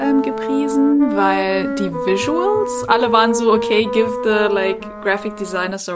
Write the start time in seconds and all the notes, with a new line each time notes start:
0.00 A3
0.98 D4
1.46 C#4
1.91 B3
2.87 A#3
3.82 B3
4.28 A3
4.80 G#3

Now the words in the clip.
ähm, gepriesen, weil die Visuals, alle waren so, okay, give the like graphic designers a